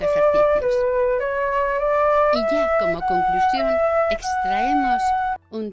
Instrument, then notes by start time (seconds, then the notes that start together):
flute
0.00 D5
0.60 B4
1.19 C#5
1.78 D5
2.35 E5
2.99 F#5
3.57 E5
4.21 F#5